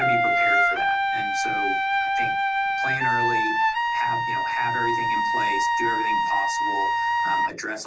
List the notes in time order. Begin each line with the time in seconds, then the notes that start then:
0.00 F5
0.75 G5
2.99 A5
3.74 A#5